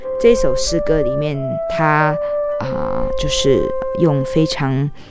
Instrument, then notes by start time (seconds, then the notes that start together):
horn
0.00 C5
0.65 D5
1.33 E5
1.98 D5
2.63 C5